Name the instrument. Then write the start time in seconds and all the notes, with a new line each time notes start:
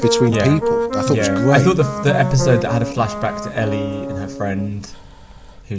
bassoon
0.00 A#3
0.30 G#3
0.60 A#3
0.88 C4
1.16 C#4
1.77 G#3
2.05 F#3
2.37 F3
2.64 C#3
2.95 G#3
3.52 C#3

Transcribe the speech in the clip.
between Yeah. people. I thought Yeah. it was great. I thought the the episode that had a flashback to Ellie and her friend, who